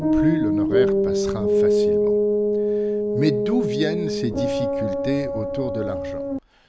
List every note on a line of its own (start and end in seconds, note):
0.00 0.69 D#4
0.70 1.38 G3
1.38 4.31 G#3
4.34 6.39 C#4